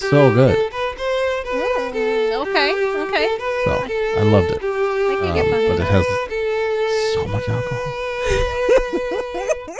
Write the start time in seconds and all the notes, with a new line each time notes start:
0.01 G4
0.46 A4
0.71 B4
0.97 C5
1.44 B4
1.93 A4
2.44 G4
3.17 A4
3.38 B4
3.87 A4
4.61 G4
5.34 A4
5.80 B4
6.29 A4
7.26 B4